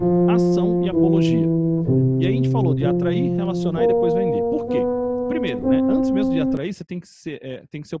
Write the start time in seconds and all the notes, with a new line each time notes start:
0.00 F3
0.92 E3
1.87 C3
2.80 F3
3.76 A#3
4.67 B3
5.63 C4